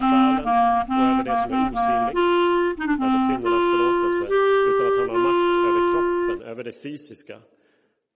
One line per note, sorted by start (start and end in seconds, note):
0.00 0.42 C4
0.43 0.85 A#3
0.87 1.25 C4
1.25 1.47 A#3
1.49 1.70 C4
1.72 2.12 A#3
2.12 2.76 F4
2.77 2.86 D#4
2.86 2.97 D4
2.97 3.39 C4
3.42 4.26 F4
4.26 5.10 G4
5.10 6.38 F4